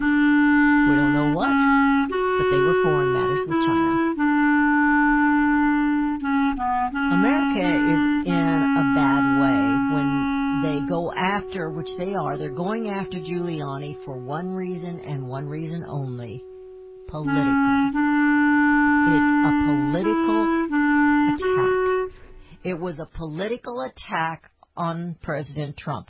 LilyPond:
\new Staff \with { instrumentName = "clarinet" } { \time 4/4 \tempo 4 = 87 d'2 cis'4 fis'4~ | fis'4 e'4 d'2~ | d'4 cis'8 b8 cis'4 d'4 | cis'1 |
fis'1~ | fis'1~ | fis'4 cis'4 d'2~ | d'4 e'4 d'4 fis'4 | }